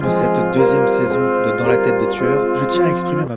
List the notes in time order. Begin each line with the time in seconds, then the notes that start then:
0.00 F3 G#3 C4 F4
0.53 G3 A#3
1.07 G#3 C4
1.62 G3 A#3
2.17 G#3 C4 F4
2.72 F3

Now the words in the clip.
de cette deuxième saison de Dans la tête des tueurs, je tiens à exprimer ma